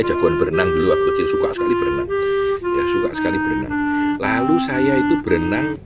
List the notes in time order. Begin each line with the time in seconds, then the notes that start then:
0.00 F4
0.50 G4
1.55 F4
2.06 G4
2.60 F4
3.11 D#4
3.66 D4
4.19 C4
4.69 D4
5.23 D#4